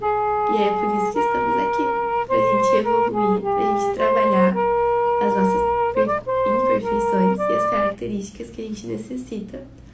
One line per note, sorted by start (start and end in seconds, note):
0.01 1.13 G#4
1.13 2.26 A#4
2.28 2.83 C5
2.83 3.10 A#4
3.10 3.38 G#4
3.40 3.96 G4
3.96 4.53 C5
4.53 5.94 A#4
5.94 6.06 C5
6.06 6.20 D5
6.25 6.80 C5
6.80 7.36 A#4
7.36 7.93 D5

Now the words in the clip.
E é por isso que estamos aqui, para a gente evoluir, para a gente trabalhar as nossas imperfeições e as características que a gente necessita